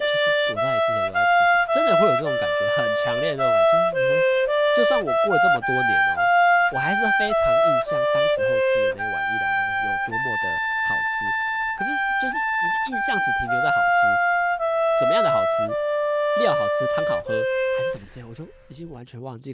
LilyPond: \new Staff \with { instrumentName = "clarinet" } { \time 4/4 \tempo 4 = 107 d''4 e''4 f''4 e''4 | d''2 e''4 c''4 | d''4 e''8 f''8 g''4 f''4 | g''4 e''4 d''4 c''4 |
g''2 a''2~ | a''4 g''4 a''4 g''4 | f''2 e''2 | d''2~ d''8. c''4~ c''16 | }